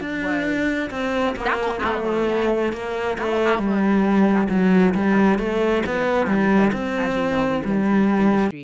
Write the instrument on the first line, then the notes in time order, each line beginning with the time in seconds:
cello
0.00 D4
0.90 C4
1.36 A#3
1.84 A3
2.73 A#3
3.18 A3
3.58 G3
4.49 F#3
4.94 G3
5.38 A3
5.86 B3
6.26 G3
6.72 C4
7.64 G3